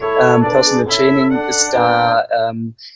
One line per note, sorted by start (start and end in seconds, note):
0.00 0.43 A3
0.00 0.40 E4
0.00 0.64 A4
0.00 0.43 C#5
0.40 0.87 B3
0.40 0.84 D4
0.40 0.86 D5
0.64 0.85 G#4
0.85 1.30 C#4
0.85 1.32 E4
0.85 1.72 A4
0.85 1.30 E5
1.30 1.73 D4
1.30 2.17 D4
1.30 1.72 F#5
1.72 2.17 B3
1.72 2.16 B4
1.72 2.15 G5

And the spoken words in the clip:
ähm, Personal Training ist da ähm,